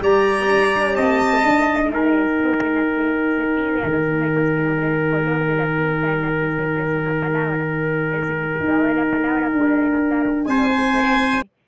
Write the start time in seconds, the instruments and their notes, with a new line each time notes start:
0.00 tuba G3, clarinet G4, trumpet D5, violin A#5
0.95 tuba C4, trumpet D#5, violin A5
1.43 tuba D4, clarinet D#4
1.89 tuba D#4, trumpet A#4, violin G5
3.83 tuba D#3
8.59 tuba D#4
9.52 tuba D4
10.46 tuba C4, trumpet C5, violin G#5